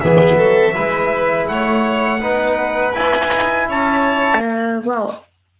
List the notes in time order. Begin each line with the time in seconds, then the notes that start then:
0.00 E3 B3 G#4 E5
0.37 F#3 A4
0.73 G#3 E4 B4
1.48 A3 C#5 F#5
2.20 B3 D#4 B4
2.92 E4 G#5
3.31 D#4
3.68 C#4 C#5 A5